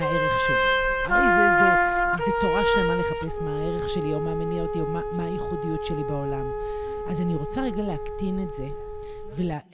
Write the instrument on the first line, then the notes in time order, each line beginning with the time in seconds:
oboe
0.00 C5
1.08 F4
2.18 A#4
3.26 G#4